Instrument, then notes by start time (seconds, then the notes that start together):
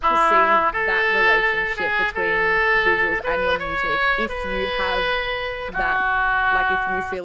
oboe
0.02 E4
0.72 A4
1.76 G#4
2.14 A4
3.23 B4
3.59 C#5
4.28 B4
5.73 F#4